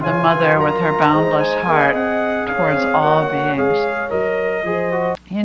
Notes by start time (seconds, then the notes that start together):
0.00 C#3 F4 C#5 G#5
0.31 B4
0.54 F#3 A#4 A#5
1.11 G#3 D#4 C5
1.39 G#5
1.66 A#3 G#4 D#5
1.93 C4 F#5
2.47 C#4 C#5 F5
2.74 C4
3.01 A#3 F#4 F#5
3.56 G#3 G#4 F5
4.09 F#3 A#4 D#5
4.63 F3 G#4 C5
4.92 F#4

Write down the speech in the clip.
the mother with her boundless heart towards all beings, you